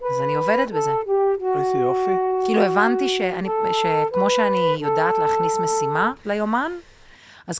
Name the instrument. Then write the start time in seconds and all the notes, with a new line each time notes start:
saxophone
0.00 B4
0.70 A4
1.04 G4
1.37 F#4
3.42 A4
4.10 B4
4.79 A4